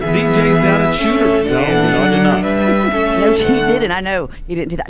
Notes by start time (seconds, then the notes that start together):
0.00 E3 B3 G#4 E5
0.98 A3 C#4 A4
1.43 D4 F#5
1.49 D3
1.70 E3
1.97 F#3
2.41 G3 B4 E5
2.92 A3 C#4 A4
3.39 D3 A3 F#5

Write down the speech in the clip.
DJs down at Shooter No, candy. no, I did not. No, he didn't. I know he didn't do that.